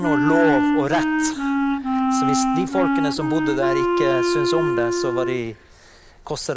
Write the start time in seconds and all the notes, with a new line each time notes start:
0.00 D4
0.86 D#4
1.35 C#4
1.81 C4
2.68 C#4
3.16 D#4
3.58 F4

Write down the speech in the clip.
noe lov og rett. Så hvis de folkene som bodde der, ikke syntes om det, så var de, koster